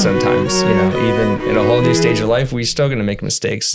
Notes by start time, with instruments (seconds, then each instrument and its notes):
0.00 cello B2, viola D#4, violin F#4 B4
0.44 cello F#3, viola F#4, violin A#4 C#5
0.91 cello B3, violin B4 D#5
1.37 cello B2, viola D#4, violin F#4 B4
1.79 cello E3, viola E4, violin G#4
2.03 viola D#4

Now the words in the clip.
sometimes, you know, even in a whole new stage of life, we're still going to make mistakes.